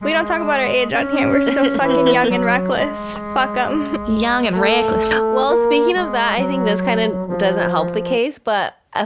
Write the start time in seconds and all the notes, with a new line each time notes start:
0.01 G#3
0.92 C#4
1.80 E3
2.29 F#3
2.76 G#3
4.54 A3
5.47 A#3
5.94 G#3
6.36 F#3
7.27 F3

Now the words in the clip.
We don't talk about our age on here. We're so fucking young and reckless. Fuck them. Young and reckless. Well, speaking of that, I think this kind of doesn't help the case, but a